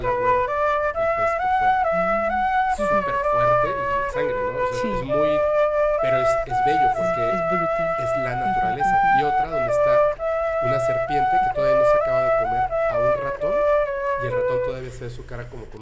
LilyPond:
\new Staff \with { instrumentName = "flute" } { \time 4/4 \tempo 4 = 130 b'4 d''4 e''4 fis''4 | e''4 fis''4 d''8 cis''8 d''4 | cis''4 b'2 d''4~ | d''4 e''4 fis''4 e''4~ |
e''2 fis''4 g''4 | fis''8 e''8 d''4 e''2 | fis''4 d''4 e''4 fis''8 e''8 | d''8 cis''8 d''4 cis''4 b'4 | }